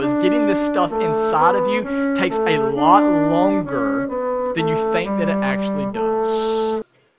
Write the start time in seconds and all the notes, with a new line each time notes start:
0.00 D4
0.90 A3
1.36 B3
1.83 C#4
2.29 A3
2.74 D4
3.64 C#4
4.08 B3
4.56 A3
5.03 G3
5.92 A3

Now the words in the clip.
is getting this stuff inside of you takes a lot longer than you think that it actually does.